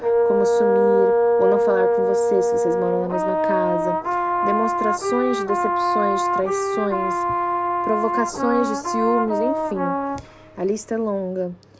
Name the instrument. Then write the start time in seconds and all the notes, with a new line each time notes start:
trombone
0.00 A#3
3.10 D#4
4.04 F4
5.01 G4
5.48 F4
6.45 G4
6.90 F4
8.36 C#4
8.84 F4
9.27 D#4
9.74 C#4